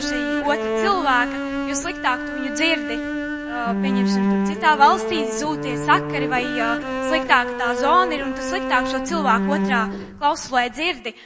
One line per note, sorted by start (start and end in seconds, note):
0.00 0.45 D4
0.46 0.92 A3
0.92 1.83 C#4
1.83 3.64 D4
3.64 4.55 G3
4.55 5.43 A3
5.43 6.34 D3
6.41 6.81 D4
6.81 7.26 C4
7.26 8.17 B3
8.20 9.08 C4
9.08 9.99 G3